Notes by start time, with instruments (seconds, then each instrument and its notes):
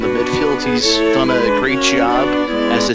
0.00 cello B2, viola D4, violin F#4 B4
0.41 cello B3
0.63 violin G#4
0.80 cello A3, viola E4, violin A4 C#5
1.22 cello G#3, violin B4
1.48 viola D4
1.65 cello A#3, viola C#4, violin F#4 C#5
2.07 cello B3, viola D4, violin D5
2.46 cello G#3, viola B3, violin E4